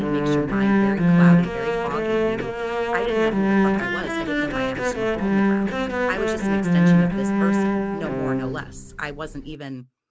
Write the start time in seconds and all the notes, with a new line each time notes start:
0.00 D3
0.50 G3
0.98 F3
1.44 A#3
1.91 A3
2.40 A#3
3.09 A3
3.32 G3
3.79 F4
4.06 E4
4.26 D4
4.51 C4
4.78 B3
4.95 A3
5.19 G3
5.71 C4
5.90 B3
6.15 A3
6.40 G3
6.63 F3
7.11 G3
8.07 C3